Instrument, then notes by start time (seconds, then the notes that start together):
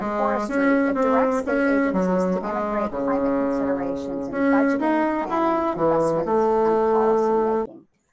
bassoon
0.00 G#3
0.48 C#4
0.94 C4
1.45 C#4
1.93 F#3
2.41 G#3
2.90 C#3
4.31 C#4
4.79 D#4
5.29 E4
5.76 E3
6.25 A3